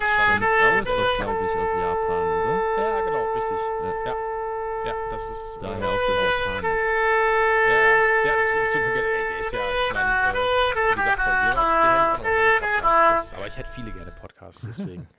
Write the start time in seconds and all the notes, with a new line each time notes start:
0.00 G#4
0.40 A4
0.85 B4
1.25 A4
5.80 B4
6.62 A4
9.52 B4
9.94 F#4
10.33 B4
10.75 A4
10.96 G4
11.17 F#4
11.55 E4
12.23 A4
12.61 G#4
12.82 E4